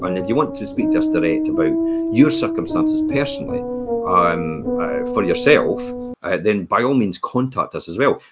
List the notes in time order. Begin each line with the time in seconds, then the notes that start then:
0.00 C#4
0.79 D#4
1.52 E4
2.69 D#4
3.09 C#4
3.48 B3
3.86 A#3
4.64 B3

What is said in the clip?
And if you want to speak to us direct about your circumstances personally um, uh, for yourself, uh, then by all means contact us as well.